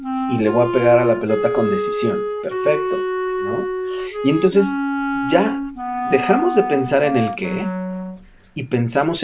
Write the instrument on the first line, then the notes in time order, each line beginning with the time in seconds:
clarinet
0.00 C4
0.43 F4
1.25 G#4
2.47 F#4
4.10 G#4
4.51 C#4
5.74 B3
6.99 A#3
7.37 F#3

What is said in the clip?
y le voy a pegar a la pelota con decisión. Perfecto, ¿no? Y entonces ya dejamos de pensar en el qué y pensamos